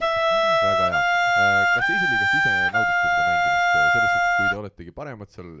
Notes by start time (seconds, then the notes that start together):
0.00 E5
0.91 F5
1.79 G5
2.73 F5